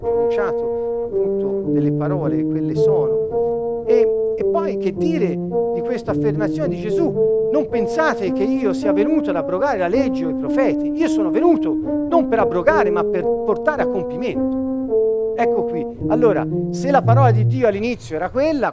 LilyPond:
\new Staff \with { instrumentName = "tuba" } { \time 4/4 \tempo 4 = 109 ais2 g4 d4 | dis4 a4 ais4 a4 | g4 f4 ais4 d8 dis8 | f8 g8 a4 ais4 c'4 |
d'4 cis'4 c'4 d'4 | dis'4. d'8 c'8 ais8 gis4 | ais4 b4 c'4 a4 | ais4 dis4 f4 ais,4 | }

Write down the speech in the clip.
pronunciato appunto delle parole, quelle sono. E, e poi che dire di questa affermazione di Gesù? Non pensate che io sia venuto ad abrogare la legge o i profeti. Io sono venuto non per abrogare, ma per portare a compimento. Ecco qui. Allora, se la parola di Dio all'inizio era quella,